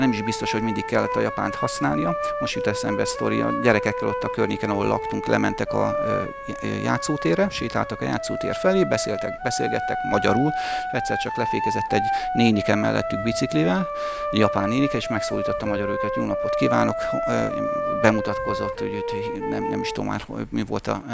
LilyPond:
\new Staff \with { instrumentName = "flute" } { \time 4/4 \tempo 4 = 96 a'4. b'8 cis''4 d''4 | b'4 cis''4 b'4 a'4~ | a'4 d''4 cis''2~ | cis''4 e''2 fis''4~ |
fis''4. g''8 a''4 g''8 fis''8 | e''2 d''2 | e''8 d''8 c''4 d''4 e''4 | d''4 c''4 ais'4 a'4 | }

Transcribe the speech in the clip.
nem is biztos, hogy mindig kellett a japánt használnia. Most jut eszembe sztori, a gyerekekkel ott a környéken, ahol laktunk, lementek a játszótérre, sétáltak a játszótér felé, beszéltek, beszélgettek magyarul, és egyszer csak lefékezett egy néniken mellettük biciklivel, egy japán nénike, és megszólította magyar őket, jó napot kívánok, bemutatkozott, hogy nem, nem is tudom már, mi volt a